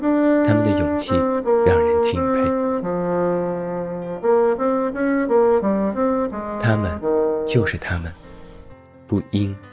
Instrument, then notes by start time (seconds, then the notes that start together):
bassoon
0.00 D4
1.07 C4
1.44 A#3
2.13 C4
2.82 F3
4.21 A#3
4.57 C4
4.93 C#4
5.28 A#3
5.61 G3
5.94 C4
6.31 G#3
7.00 D#3